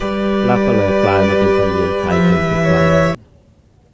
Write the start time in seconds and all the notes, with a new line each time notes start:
0.00 G3 G4 B4 D5
2.09 F3 E5
2.37 E3
2.63 C#5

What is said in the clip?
แล้วก็เลยกลายมาเป็นธรรมเนียมไทยจนทุกวันนี้